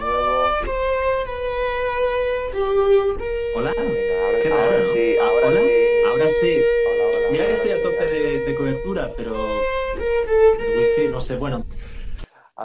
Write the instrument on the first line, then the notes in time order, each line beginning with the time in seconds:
viola
0.00 D5
0.66 C5
1.25 B4
2.53 G4
3.19 A#4
9.34 C5
9.99 A#4
10.26 A4
10.58 A#4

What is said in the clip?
nuevo. Hola. Venga, ahora, sí, ahora sí. Ahora sí. Hola, hola. Mira que estoy a tope de, cobertura, pero el wifi, no sé, bueno. A